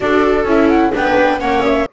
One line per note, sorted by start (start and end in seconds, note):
0.00 0.44 D4
0.00 0.46 F#4
0.00 0.95 A4
0.00 0.46 D5
0.44 0.91 C#4
0.44 0.92 E4
0.44 0.68 E5
0.68 0.92 F#5
0.92 1.41 B3
0.92 1.39 D4
0.92 1.40 B4
0.92 1.40 G5
1.39 1.86 A#3
1.39 1.86 C#4
1.39 1.86 C#5
1.39 1.64 F#5
1.66 1.86 E5